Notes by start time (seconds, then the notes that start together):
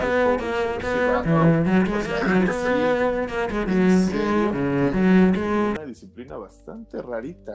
0.00 B3
0.39 A#3
0.82 B3
1.25 E3
1.65 F#3
1.86 G#3
2.05 A#3
2.25 F#3
2.46 B3
3.28 A#3
3.50 G#3
3.66 F#3
4.12 G#3
4.53 C#3
4.92 F#3
5.35 G#3